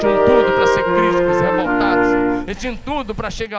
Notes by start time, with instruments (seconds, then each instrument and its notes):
0.00 bassoon D#3, clarinet G4, oboe A#4, flute D5
0.42 flute C5
0.84 bassoon F3, clarinet F4
1.25 oboe A4
1.46 clarinet D#4
1.62 bassoon A#2, clarinet D4, oboe F4, flute A#4